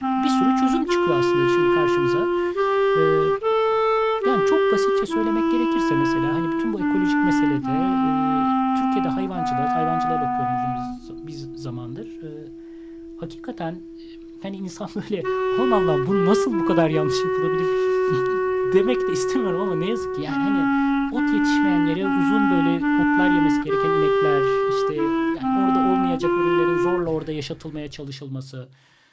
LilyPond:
\new Staff \with { instrumentName = "clarinet" } { \time 4/4 \tempo 4 = 71 c'4 f'2 g'4 | a'4 g'4 e'2 | d'4 c'2 b4~ | b4 e'2.~ |
e'2 fis'4 g'8 e'8 | fis'1 | cis'4 d'4 cis'4 d'4 | g'4. e'8 c'4 f'4 | }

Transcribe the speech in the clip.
bir sürü çözüm çıkıyor aslında şimdi karşımıza. Ee, yani çok basitçe söylemek gerekirse mesela hani bütün bu ekolojik meselede e, Türkiye'de hayvancılığı, hayvancılığa bakıyorum uzun bir, bir zamandır. E, hakikaten hani insan böyle aman Allah'ım bu nasıl bu kadar yanlış yapılabilir demek de istemiyorum ama ne yazık ki yani hani ot yetişmeyen yere uzun böyle otlar yemesi gereken inekler işte yani orada olmayacak ürünlerin zorla orada yaşatılmaya çalışılması.